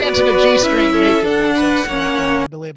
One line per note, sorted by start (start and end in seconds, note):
0.00 0.62 B3
0.00 0.62 F#4
0.00 0.92 B4
0.00 0.63 D5
0.62 1.22 C#4
0.62 1.22 E4
0.62 1.25 E5
0.92 1.54 A4
1.22 1.84 D4
1.22 2.46 F#5
1.55 1.86 B4
1.85 2.46 A#3
1.85 2.46 C#4
1.85 2.46 C#5